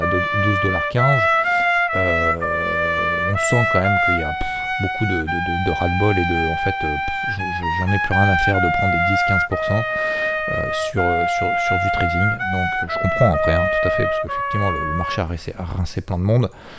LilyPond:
\new Staff \with { instrumentName = "trumpet" } { \time 4/4 \tempo 4 = 126 d''2 e''4 f''4 | e''4 d''2 e''4 | f''8. fis''2~ fis''16 g''4~ | g''2.~ g''8 gis''8 |
ais''8 gis''8 g''4 f''2 | dis''2. f''4~ | f''2 fis''4 e''4 | dis''2 cis''2 | }